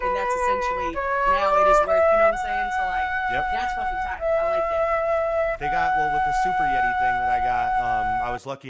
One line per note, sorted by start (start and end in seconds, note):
0.00 0.92 B4
0.94 1.38 C#5
1.38 1.85 D5
1.86 2.31 E5
2.31 4.17 F#5
4.19 5.58 E5
5.59 8.38 F#5